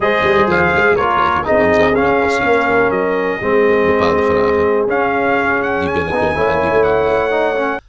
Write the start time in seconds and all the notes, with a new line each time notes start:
0.00 G#3 G#4 C5 D#5
0.23 G3
0.47 F3 F5
0.75 G#3
0.94 A#3 F4 A#4 C#5
1.44 C4 D#4 G#4 D#5
1.95 C#4 F5
2.43 A#3 A#4
2.90 F#3 D#5
3.41 G#3 C4 G#4
4.86 C#4 F5
5.62 F#5
5.86 G#5
6.11 B3 D#4
6.34 A3 E4 C#5
6.47 A#3
6.70 A3
6.83 F#5
7.30 D#4
7.55 C#4